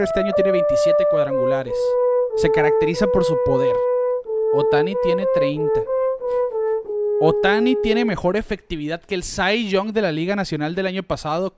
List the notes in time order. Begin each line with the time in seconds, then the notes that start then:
0.00 E5
0.32 D5
1.29 C5
1.66 B4
2.29 A4
2.93 B4
4.25 A4
4.90 B4
5.20 C5
5.55 A4
5.85 C5
6.20 B4
6.51 A4
6.85 G#4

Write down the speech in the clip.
este año tiene 27 cuadrangulares. Se caracteriza por su poder. Otani tiene 30. Otani tiene mejor efectividad que el Cy Young de la Liga Nacional del año pasado,